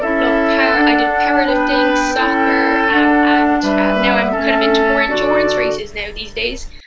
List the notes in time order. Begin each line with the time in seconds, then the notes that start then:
0.00 C#4 E4 A4 E5
0.73 D4 F#5
1.45 B3 B4 G5
2.14 C#4 E4 A4
2.89 D4 F#5
3.62 G3 B4 E5
3.97 C#4
4.18 B3
4.31 A3 C#4 A4
5.07 D3 F#4 D5